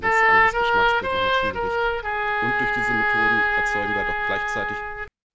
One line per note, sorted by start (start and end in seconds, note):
0.02 0.52 A4
0.52 1.02 A#4
1.02 1.53 C5
1.54 2.03 A#4
2.03 5.08 G#4